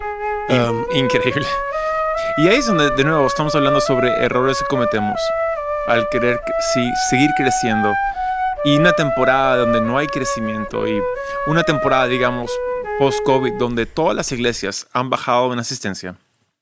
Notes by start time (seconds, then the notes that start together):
0.00 G#4
0.65 A#4
0.86 B4
1.29 C#5
1.72 D#5
2.14 E5
2.57 D5
3.00 C#5
3.43 D5
3.85 E5
4.30 C#5
4.73 D5
4.94 F#5
5.14 E5
5.55 D5
6.42 E5
6.84 F#5
7.69 G5
8.13 F#5
8.56 D5
8.98 E5
9.43 D5
9.84 C#5
10.72 B4
11.15 C#5
11.58 D#5
11.98 C#5
12.44 B4
12.83 G#4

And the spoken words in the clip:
Um, Increíble. Y ahí es donde, de nuevo, estamos hablando sobre errores que cometemos al querer sí, seguir creciendo y una temporada donde no hay crecimiento y una temporada, digamos, post-COVID, donde todas las iglesias han bajado en asistencia,